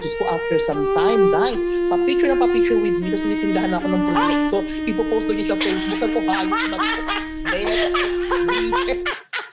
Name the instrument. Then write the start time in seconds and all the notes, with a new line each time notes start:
viola
0.00 A#4
0.72 G4
1.54 F4
3.01 D#4
3.81 D4
4.52 D#4
7.59 F4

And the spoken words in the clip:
Diyos ko, after some time, dahil pa-picture ng pa-picture with me, tapos tinitindahan ako ng produkto, ipopost doon niya sa Facebook, saan ko hayop na Let's, breathe.